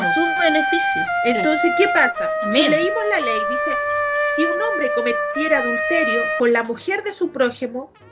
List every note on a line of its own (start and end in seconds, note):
0.00 1.06 G5
1.06 2.13 F5
2.15 3.20 D#5
3.20 5.33 D5
5.33 6.40 D#5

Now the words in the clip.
A su beneficio. Entonces, ¿qué pasa? Si leímos la ley, dice, si un hombre cometiera adulterio con la mujer de su prójimo,